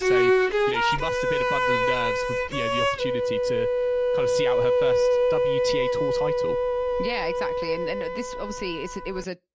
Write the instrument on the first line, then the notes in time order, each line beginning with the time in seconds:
violin
0.00 F#4
0.51 G#4
0.73 A#4
0.99 B4
2.51 C#5
2.98 B4